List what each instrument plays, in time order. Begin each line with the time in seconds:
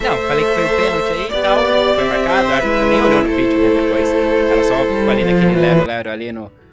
0.00 cello A3, viola A4, violin C5 E5
1.28 cello B3, viola G4, violin D5
1.95 cello C4, violin E5
2.28 violin C5
2.59 cello G#3, viola E4, violin B4
3.25 cello A3, violin A4 C5
4.88 cello G3
5.20 cello F3, viola F4
5.53 cello E3, violin B4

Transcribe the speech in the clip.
Não, falei que foi o pênalti aí e tal. Foi marcado, a árbitra nem olhou no vídeo, né? Depois. Ela só ficou ali naquele lero-lero ali no,